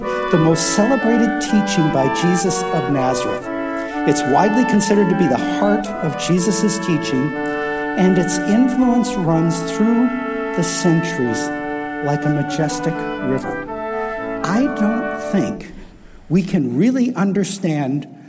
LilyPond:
<<
  \new Staff \with { instrumentName = "flute" } { \time 4/4 \tempo 4 = 123 d''4 e''4 fis''4 g''4 | a''8 g''8 fis''4 d''4 e''4 | fis''4 a''4. g''8 fis''4 | e''8 d''8 cis''2 fis''4~ |
fis''2. e''4~ | e''2. fis''4~ | fis''2. e''8 fis''16 g''16 | e''4.~ e''16 d''2~ d''16 | }
  \new Staff \with { instrumentName = "oboe" } { \time 4/4 b'4 a'2 b'4 | d''4 cis''4 b'4 a'4~ | a'1 | b'4 a'2.~ |
a'2 b'4 a'4~ | a'1~ | a'2 b'4. g'8 | a'4. g'8 fis'2 | }
  \new Staff \with { instrumentName = "clarinet" } { \time 4/4 fis'4 e'4 d'4. e'8~ | e'4 fis'2 e'4 | d'2 e'4 d'4 | b4 e'2 d'4~ |
d'2. cis'4~ | cis'2. d'4~ | d'1~ | d'8 b8 cis'4 a2 | }
  \new Staff \with { instrumentName = "bassoon" } { \time 4/4 b4 cis'4 d'4 g4 | a4 ais4 b4 cis'4 | d'2 cis'4 d'4 | gis4 a4 a,4 d4~ |
d4 d'4 b4 a4~ | a2. d4~ | d4 d'8 cis'8 b8 a8 g8 e8 | a4 a,4 d2 | }
>>